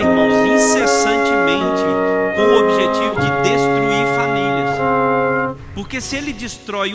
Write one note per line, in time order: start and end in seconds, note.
0.00 0.79 C4
0.00 0.79 D#4
0.00 1.61 G#4
0.00 0.78 D#5
0.78 1.57 C#4
0.78 2.35 C#4
0.78 1.57 F5
1.57 2.36 F#3
1.57 2.34 A#4
1.57 3.15 D#5
2.34 3.17 G#3
2.34 3.14 C4
2.34 5.49 G#4
3.15 5.54 C#3
3.15 4.75 C#4
3.15 5.52 F5
4.77 5.56 C4